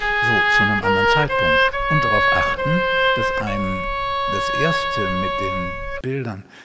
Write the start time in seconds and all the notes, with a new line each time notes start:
0.00 G#4
0.82 A#4
1.29 C5
1.71 C#5
2.57 C5
3.46 C#5